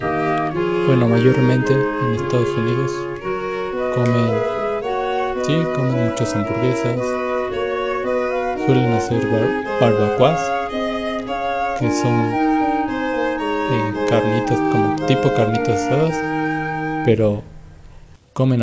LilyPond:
<<
  \new Staff \with { instrumentName = "flute" } { \time 4/4 \tempo 4 = 112 dis''4 cis''2 c''4 | cis''2. dis''4 | e''4 fis''4 dis''4 e''4~ | e''4 dis''4 cis''4 dis''8 f''8 |
fis''4 gis''4. fis''8 f''4 | dis''4 f''4 gis''4 g''4 | gis''4 ais''4 gis''4 g''4 | f''2 g''2 | }
  \new Staff \with { instrumentName = "violin" } { \time 4/4 g'4 gis'4 ais'4 gis'4~ | gis'2 ais'4 b'4~ | b'4 cis''4 b'2 | ais'4 b'4 cis''4 b'4 |
ais'4 gis'4 c''4 cis''4 | dis''4 cis''4 ais'2 | c''4 cis''4 c''4 g'4 | c''4 ais'2. | }
  \new Staff \with { instrumentName = "clarinet" } { \time 4/4 ais4 f'4 dis'2 | f'2 fis'2 | gis'4 fis'2 e'8 dis'8 | e'4 fis'2.~ |
fis'8 f'8 dis'4 gis'2~ | gis'2 f'4 dis'4~ | dis'1~ | dis'4 d'4 dis'2 | }
  \new Staff \with { instrumentName = "tuba" } { \time 4/4 dis4 f4 g4 gis4 | cis2 fis4 b4 | ais8 gis8 ais4 b4 cis'4~ | cis'4 b4 ais4 b4 |
dis'8 cis'8 c'4 gis4 cis'4 | c'4 cis'4 d'4 dis'8 d'8 | c'8 ais8 gis8 g8 gis4 dis4 | gis4 ais4 dis2 | }
>>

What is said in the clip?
Bueno, mayormente en Estados Unidos comen, sí, comen muchas hamburguesas, suelen hacer barbacoas que son eh, carnitas como tipo carnitas asadas, pero comen